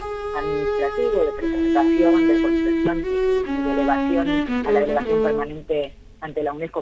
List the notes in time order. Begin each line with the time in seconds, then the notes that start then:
0.00 G#4
1.41 E4
3.03 F#4
3.45 C#4
4.26 D4
4.47 B3
4.64 G#3
4.87 A3
4.99 B3
5.05 A3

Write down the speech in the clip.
administrativo de presentación, de formulación y, de elevación a la delegación permanente ante la UNESCO